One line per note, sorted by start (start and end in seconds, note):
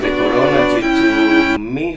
0.00 0.80 B3
0.00 0.81 D4
0.00 0.81 F#4
0.00 0.81 D5
0.81 1.57 C#4
0.81 1.57 E4
0.81 1.57 G5